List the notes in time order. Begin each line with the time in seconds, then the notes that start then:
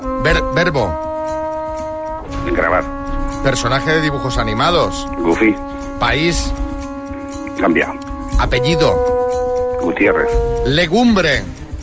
0.00 C4
0.74 D#4
2.23 C#4
8.50 B3
9.99 A#3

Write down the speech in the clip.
ver- verbo, grabar, personaje de dibujos animados, Goofy, país, Gambia, apellido, Gutiérrez, legumbre.